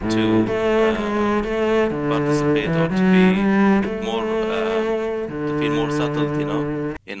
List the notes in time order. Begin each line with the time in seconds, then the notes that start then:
0.02 A2
0.47 A3
0.96 G#3
1.44 A3
1.90 D3
2.65 E3
2.90 F#3
3.34 G3
3.85 A3
5.28 D3